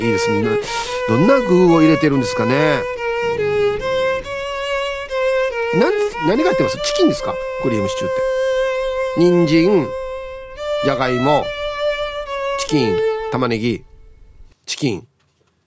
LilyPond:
\new Staff \with { instrumentName = "violin" } { \time 4/4 \tempo 4 = 142 ais'4 gis'8 ais'8 b'2 | cis''4 b'2 ais'4 | gis'4 c''4 cis''2 | c''4 ais'4 gis'8 ais'8 c''4 |
d''4 c''2.~ | c''1~ | c''4 d''4 e''4 d''4~ | d''4 cis''4 a'2 | }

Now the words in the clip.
いいですね。どんな具を入れてるんですかね。うん。なん、何が入ってます？チキンですか？クリームシチューって。人参、じゃがいも、チキン、玉ねぎ、チキン、